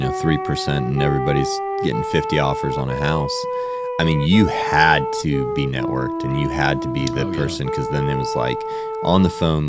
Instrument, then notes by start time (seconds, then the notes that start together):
saxophone
0.00 F#4
0.93 G4
1.88 A4
2.86 B4
4.29 A4
5.26 G#4
5.71 E4
7.61 A4